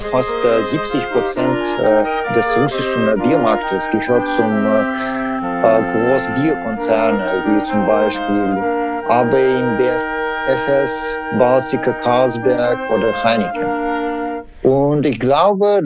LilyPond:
<<
  \new Staff \with { instrumentName = "flute" } { \time 4/4 \tempo 4 = 133 dis''2 f''4 ais''8 gis''8 | g''4 f''4 dis''4 f''4 | g''2 e''2 | f''1 |
g''2 f''2 | g''1~ | g''1~ | g''4 f''2. | }
  \new Staff \with { instrumentName = "oboe" } { \time 4/4 c''2. ais'4~ | ais'8 dis''8 d''4 c''4 ais'4~ | ais'4 g'2. | a'2. ais'4~ |
ais'4 c''2 ais'4~ | ais'1~ | ais'1 | c''2 ais'2 | }
  \new Staff \with { instrumentName = "clarinet" } { \time 4/4 gis'2~ gis'8 g'8 f'4 | dis'8 ais'4 gis'8 g'4 f'4 | dis'4 d'4 c'2~ | c'2. d'4 |
dis'2. d'4 | dis'1~ | dis'1~ | dis'2 d'2 | }
  \new Staff \with { instrumentName = "bassoon" } { \time 4/4 gis8 ais8 c'8 gis8 f'8 dis'8 d'4 | dis'4 ais4 c'4 d'4 | dis'4 b4 c'4 c4 | f2. ais4 |
dis'8 d'8 c'8 ais8 gis4 ais4 | dis1~ | dis2 dis'4. d'8 | c'8 ais8 gis4 ais2 | }
>>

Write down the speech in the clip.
fast äh, 70 Prozent äh, des russischen Biermarktes gehört zum äh, Großbierkonzerne, wie zum Beispiel AB InBev, FS, Baltica, Carlsberg oder Heineken. Und ich glaube,